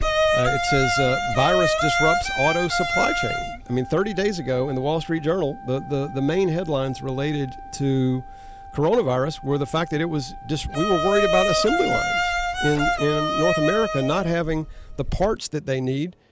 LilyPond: \new Staff \with { instrumentName = "violin" } { \time 4/4 \tempo 4 = 134 dis''4 f''2 dis''4 | f''4 g''4 f''2 | g''1~ | g''1~ |
g''1~ | g''1 | dis''2 f''2 | fis''8 f''8 dis''2. | }